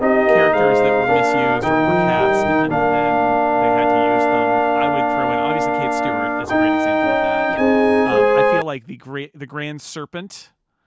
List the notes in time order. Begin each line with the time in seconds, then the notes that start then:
0.00 C4 D#4 G4 D#5
0.26 A#3
0.53 G#3 C5 F5
1.07 A#3 D4 A#4
1.61 D#3 D#4 G5
1.86 F3
2.18 G3
2.44 D#3
2.69 A#3 D4 F5
6.48 D#4 G5
7.02 C#4
7.57 C4 G#4 G#5
8.08 G#3 G#4 C5